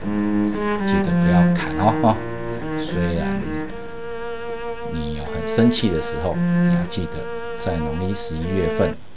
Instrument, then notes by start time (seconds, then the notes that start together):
cello
0.04 G#2
0.54 G#3
0.79 G3
1.05 F3
1.59 D#3
2.10 A#2
2.60 D#3
2.91 F3
3.15 G3
3.43 D#3
3.68 A#3
5.25 A3
5.79 A#3
6.33 F3
6.84 A#3
8.42 A3